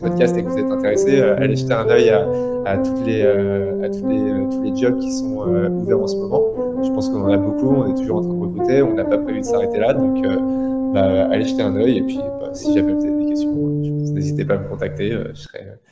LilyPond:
\new Staff \with { instrumentName = "tuba" } { \time 4/4 \tempo 4 = 133 f4 c'4 g4 c4 | a4 b4 c'4 g4~ | g4 c'2. | f4 g4 a8 b8 c'4 |
d'4 c'4 f4 f'8 e'8 | d'8 c'8 ais4 c'2~ | c'2. cis'4 | d'2 d2 | }